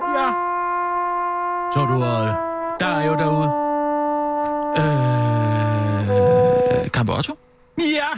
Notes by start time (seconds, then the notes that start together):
0.00 F4
1.99 E4
2.82 D4
6.05 B3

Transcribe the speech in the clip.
Ja. Så du, uh, der er jo derude. Øh... Otto? Ja,